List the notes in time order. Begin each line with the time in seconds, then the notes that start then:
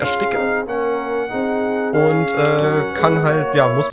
0.00 C#4 F4 G#4 F5
0.33 C4 D#4
0.66 A#3 C#4 A#4 F#5
1.29 C4 D#4 G#4
1.93 C#4 F5
2.59 F#3 A#4 F#5
2.92 G#3 B4
3.25 A#3 F#4 C#5
3.59 E4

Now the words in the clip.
ersticke. Und äh, kann halt, ja, muss